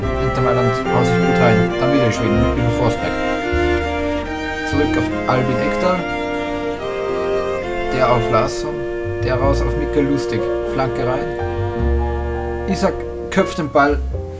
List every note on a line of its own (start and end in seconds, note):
0.00 0.84 C3
0.00 1.70 C4
0.00 0.85 G4
0.00 0.85 E5
0.84 1.68 F3
0.84 1.70 A4
0.84 1.69 F5
1.70 2.13 A#3
1.70 2.97 A#3
1.70 2.55 F4
1.70 2.12 D5
2.12 2.55 C4
2.12 2.55 D#5
2.55 2.97 D4
2.55 5.09 A#4
2.55 4.24 F5
2.97 3.39 C4
2.97 3.42 D#4
3.41 3.83 D4
3.41 3.83 F4
3.83 4.26 A#3
3.83 4.25 D4
4.24 5.94 D#4
4.24 5.11 D#4
4.24 5.09 G5
5.09 5.92 G#3
5.09 5.93 C5
5.09 6.78 F5
5.92 7.61 A#3
5.92 6.78 D4
5.92 6.77 A#4
6.78 7.62 G4
6.78 8.49 C5
6.78 7.62 D#5
7.62 8.46 A3
7.62 13.52 F4
7.62 8.46 F5
8.46 13.52 A#3
8.46 13.52 A#4
8.46 13.52 D5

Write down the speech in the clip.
Inter Mailand, haut sich gut rein. Dann wieder Schweden über Forsberg. Zurück auf Albin Ekdal. Der auf Larsson. Der raus auf Mikkel Lustig. Flanke rein. Isaac köpft den Ball